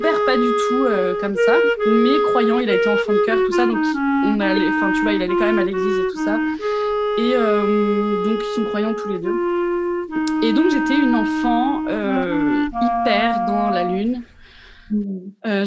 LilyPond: \new Staff \with { instrumentName = "clarinet" } { \time 4/4 \tempo 4 = 137 gis'2. ais'4 | gis'2 ais'4 gis'8 fis'8 | f'8 dis'8 cis'4 dis'2 | f'4 fis'4 dis'4 gis'4~ |
gis'1~ | gis'4 f'2 dis'4~ | dis'2.~ dis'8 c'8 | d'4 ais2. | }